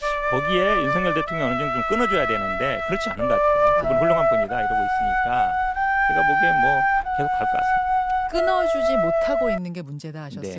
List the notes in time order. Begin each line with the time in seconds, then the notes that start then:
0.01 D5
1.26 E5
3.18 D5
3.82 E5
4.47 F#5
5.74 G5
7.03 F#5
8.31 E5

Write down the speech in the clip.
거기에 윤석열 대통령 어느 정도 좀 끊어줘야 되는데 그렇지 않은 것 같아요. 그분 아. 훌륭한 분이다 이러고 있으니까 제가 보기엔 뭐 계속 갈 것 같습니다. 끊어주지 못하고 있는 게 문제다 하셨어요.